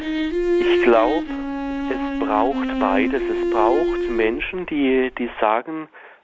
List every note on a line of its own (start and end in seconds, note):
0.00 0.31 D#4
0.31 0.93 F4
0.93 1.25 D#4
1.26 2.51 C#4
2.51 3.14 C4
3.15 4.41 F4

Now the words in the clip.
ich glaube, es braucht beides. Es braucht Menschen, die, die sagen,